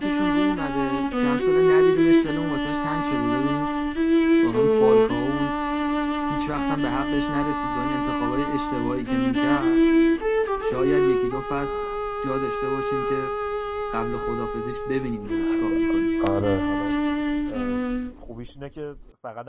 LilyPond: \new Staff \with { instrumentName = "viola" } { \time 4/4 \tempo 4 = 106 d'4 cis'4 b8 fis'4 e'8 | d'2. e'4 | a4 d'2~ d'8 cis'8 | d'1 |
c'8 d'8 e'4 a'8 g'16 a'16 fis'4 | gis'1~ | gis'2. e'4~ | e'4 d'2 b4 | }